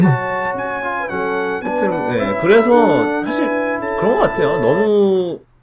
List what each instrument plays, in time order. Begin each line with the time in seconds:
0.00 tuba F#3, trombone F#4, horn C#5, trumpet A5
0.54 tuba C#4, trumpet G#5
0.83 trombone F4
0.99 horn B4
1.08 tuba F#3, trombone C#4, horn A4, trumpet F#5
1.60 tuba B3, trombone D4, horn B4, trumpet G#5
1.91 trumpet F#5
2.17 tuba C#4, trombone E4, trumpet E5
2.46 horn A4
2.71 tuba D4, trombone D4, trumpet F#5
3.24 trombone E4, horn B4, trumpet G#5
3.79 tuba C#4, horn A4, trumpet A5
4.34 tuba A3, horn C#5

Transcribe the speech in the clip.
하여튼 예, 그래서 사실 그런 것 같아요. 너무